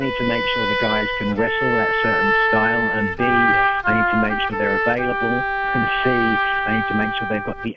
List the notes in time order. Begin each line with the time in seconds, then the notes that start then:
0.00 B4
1.36 A4
3.18 G4
3.83 F4
4.28 G4
4.51 A4
4.97 G4